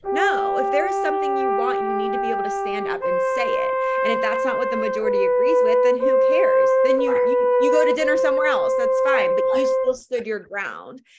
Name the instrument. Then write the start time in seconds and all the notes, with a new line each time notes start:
horn
0.04 G4
3.00 C5
5.02 B4
5.99 C5
6.98 B4
7.98 C5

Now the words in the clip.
No, if there is something you want, you need to be able to stand up and say it. And if that's not what the majority agrees with, then who cares? Then you you, you go to dinner somewhere else. That's fine, but you still stood your ground.